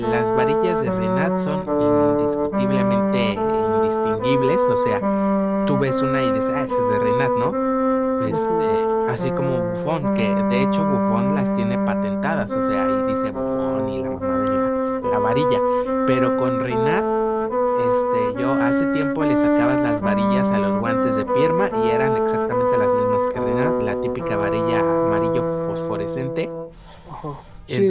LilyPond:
\new Staff \with { instrumentName = "bassoon" } { \time 4/4 \tempo 4 = 72 a4 fis4 d4 g4 | a4 b4 g4 c'4 | b4 c'4 a4 f4 | g2. c'4 |
c4 c'4 b4 c'4 | a4 b4 cis'4 d'4 | g4 c'8 b8 a4 b4 | b,4 e2. | }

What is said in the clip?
las varillas de Renat son indiscutiblemente indistinguibles. O sea, tú ves una y dices, ah, esa es de Renat, ¿no? Este, así como Buffon, que de hecho Buffon las tiene patentadas, o sea, ahí dice Buffon y la mamá de la, la varilla. Pero con Reinat este, yo hace tiempo le sacabas las varillas a los guantes de Pierma y eran exactamente las mismas que Renat, la típica varilla amarillo fosforescente. Ajá. Sí,